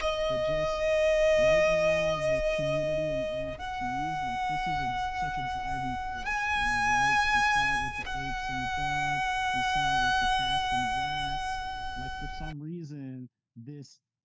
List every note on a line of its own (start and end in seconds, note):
0.00 3.58 D#5
3.58 6.25 F#5
6.25 8.04 G#5
8.05 12.53 F#5